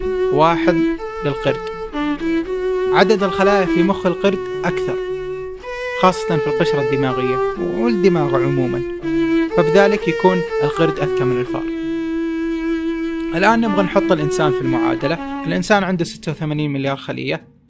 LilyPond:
\new Staff \with { instrumentName = "viola" } { \time 4/4 \tempo 4 = 123 fis'4 e'4 a'2 | d'8 e'8 fis'4. g'4 e'8 | fis'2.~ fis'8 b'8~ | b'8 a'2 g'4 f'8~ |
f'2~ f'8 e'4 a'8~ | a'8 ais'4 a'8 g'8 fis'4 e'8~ | e'1 | d'8 e'8 fis'4 e'8. d'16 cis'4 | }